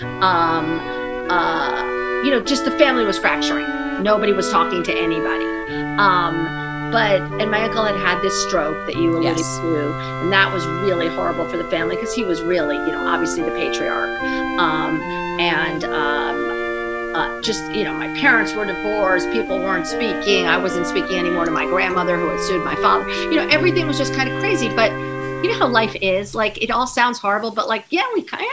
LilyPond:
<<
  \new Staff \with { instrumentName = "oboe" } { \time 4/4 \tempo 4 = 74 b'4. cis''8 d''4 e''4 | fis''4 e''4 cis''4 fis''4~ | fis''4 d''2 e''4~ | e''2.~ e''8 f''8~ |
f''8 g''2 a''8 g''8 f''8~ | f''4. g''2~ g''8~ | g''4 f''4 dis''4 d''4~ | d''4 c''2. | }
  \new Staff \with { instrumentName = "trumpet" } { \time 4/4 fis'2 b'4 a'4~ | a'4 b'4 a'2~ | a'4 b'2 c''4~ | c''2. b'8 a'8~ |
a'8 d''4 c''2 d''8~ | d''4. ais'2~ ais'8 | dis''4. d''4 c''4. | b'4 g'2. | }
  \new Staff \with { instrumentName = "viola" } { \time 4/4 d'4. e'8 fis'4 e'4 | d'8 cis'8 b4 e'4 d'4~ | d'2 g'2~ | g'2.~ g'8 f'8~ |
f'4. e'4 f'4.~ | f'4. dis'2 f'8 | dis'8 d'8 c'8 d'8 dis'8 g'8 gis'4 | g'8 f'8 dis'2. | }
  \new Staff \with { instrumentName = "tuba" } { \time 4/4 b,4 b2 cis'4 | d'4 gis4 a4 d4~ | d4 g2 c4~ | c4. c'8 b8 a4 d'8 |
c'8 ais4 c'4 f4 ais8~ | ais4. dis4 dis'4 d'8 | c'8 ais8 a8 b8 c'4 f4 | g4 c2. | }
>>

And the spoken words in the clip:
Um, uh, you know, just the family was fracturing. Nobody was talking to anybody. Um, but and my uncle had had this stroke that you alluded Yes. to, and that was really horrible for the family because he was really, you know, obviously the patriarch. Um, and um, uh, just you know my parents were divorced people weren't speaking i wasn't speaking anymore to my grandmother who had sued my father. You know everything was just kind of crazy but you know how life is like it all sounds horrible but like yeah we kind